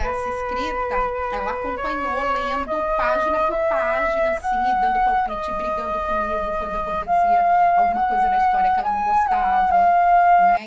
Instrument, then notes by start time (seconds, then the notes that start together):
flute
0.02 B4
1.76 C#5
2.66 D#5
3.51 E5
4.41 F#5
5.28 D#5
7.05 F5
7.93 F#5
8.82 G#5
9.27 F#5
9.71 F5